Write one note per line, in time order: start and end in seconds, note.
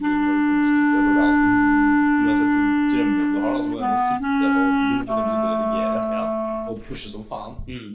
0.00 3.78 D4
3.78 4.19 B3
4.19 5.04 C#4
5.06 6.75 A3